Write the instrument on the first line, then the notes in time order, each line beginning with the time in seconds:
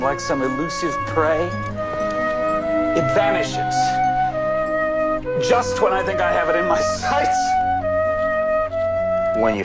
flute
0.00 C#5
1.74 D#5
2.60 E5
3.51 F#5
4.31 D#5
5.24 B4
6.09 D#5
6.99 F#5
7.81 D#5
8.70 E5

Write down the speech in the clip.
like some elusive prey, it vanishes. Just when I think I have it in my sights. When you